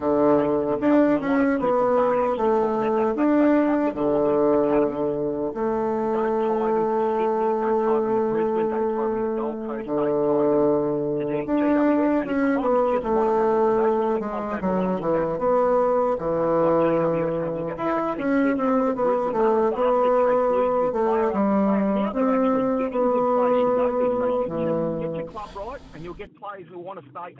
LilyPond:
\new Staff \with { instrumentName = "bassoon" } { \time 4/4 \tempo 4 = 76 d4 d'8 cis'8 b4 a4 | d'4 d2 a4~ | a1~ | a8 d2 d'4 cis'8 |
b8 a4. gis8 fis8 e8 b8~ | b8 e2 e'8 cis'8 c'8 | b8 a8 b4. a8 g4 | c'4 b2 e4 | }